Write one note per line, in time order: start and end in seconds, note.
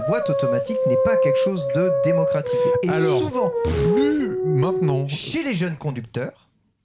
0.00 0.20 D#5
0.20 0.65 C#5
0.66 1.54 C5
1.54 2.43 C#5
2.43 2.83 B4
2.83 3.27 F#4
3.30 3.52 B4
3.52 3.71 A#4
3.71 4.15 G#4
4.18 5.07 F#4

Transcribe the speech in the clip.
boîte automatique n'est pas quelque chose de démocratisé. Et Alors, souvent, plus maintenant. chez les jeunes conducteurs